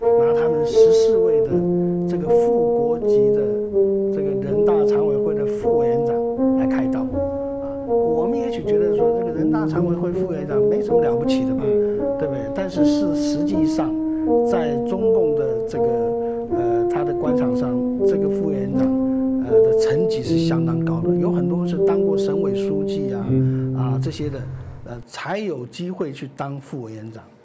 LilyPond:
\new Staff \with { instrumentName = "tuba" } { \time 4/4 \tempo 4 = 80 ais4 a4 f4 ais4 | gis4 g4 gis4. ais8~ | ais8 c'4 cis'4 ais4 gis8 | ais8 dis8 f8 fis8 gis8 ais8 c'8 gis8 |
cis'4 d'4 dis'4 ais4 | a4 ais4 f'4 b4 | g4 c'4 a4 e4 | f4 g2 c4 | }